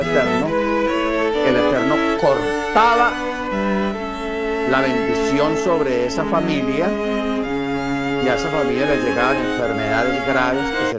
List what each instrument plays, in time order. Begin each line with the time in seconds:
0.00 cello E3, viola B3, violin G#4 E5
0.23 cello F#3, violin A4
0.42 cello G#3, viola E4, violin B4
0.87 cello A3, violin C#5
1.11 violin A4
1.33 cello B3, viola D4, violin D5
1.53 violin G#4
1.75 cello C#4, viola E4, violin A4 E5
2.18 cello D4, viola D4, violin F#5
3.07 cello B3, violin B4
3.51 cello G3, violin E5
3.93 cello A3, viola C#4, violin A4
6.12 cello G#3
6.34 cello F#3, violin D#5
6.57 cello G#3, violin G#4
7.03 viola C4
7.42 cello C#3, viola C#4, violin F5
8.32 cello C#4
8.73 cello C4, viola D#4, violin G#5
9.05 viola C#4
9.17 viola D#4
9.42 violin F#5
9.62 cello C#4, viola C#4, violin F5
10.51 cello A#3, violin A#4 F#5
10.72 viola D#4, violin C5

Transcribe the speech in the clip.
Eterno, el Eterno cortaba la bendición sobre esa familia y a esa familia le llegaban enfermedades graves que se